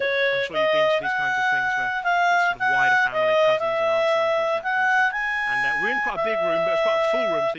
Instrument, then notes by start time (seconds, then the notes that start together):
clarinet
0.00 C#5
0.53 D#5
1.02 F#5
2.03 F5
2.59 F#5
3.11 D#5
3.59 E5
4.62 F#5
5.11 G#5
6.15 E5